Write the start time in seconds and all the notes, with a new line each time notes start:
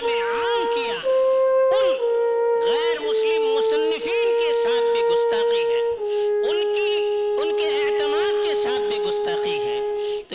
0.01 A#4
1.03 C5
1.99 A#4
3.00 A4
4.00 A#4
5.97 G#4